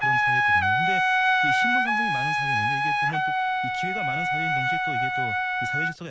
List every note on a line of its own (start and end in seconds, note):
0.00 0.61 G#5
0.61 1.86 F#5
1.86 3.11 G#5
3.12 5.93 F#5